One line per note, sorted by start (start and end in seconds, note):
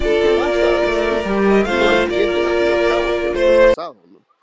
0.00 0.23 D4
0.00 1.23 F4
0.00 0.42 A4
0.00 1.45 D5
0.24 0.40 C4
0.40 0.81 A#3
0.40 1.67 A#4
0.85 1.24 A3
1.24 1.65 G3
1.24 1.67 G4
1.48 1.64 D#5
1.64 2.07 A3
1.64 3.74 F4
1.64 2.09 C5
1.64 2.06 F5
2.08 3.33 A#3
2.08 3.34 A#4
2.08 3.34 D5
3.34 3.74 A3
3.34 3.74 C5